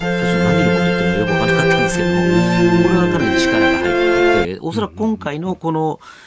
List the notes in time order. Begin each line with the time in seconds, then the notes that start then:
0.00 F3 A4 C5 F5
1.26 E3 G4 G5
1.90 F3 F4 A5
3.18 C4 E4 G5
3.79 A3 F4 F5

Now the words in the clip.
最初何のこと言ってるのかよく分からなかったんですけども、これはかなり力が入ってて、おそらく今回のこの、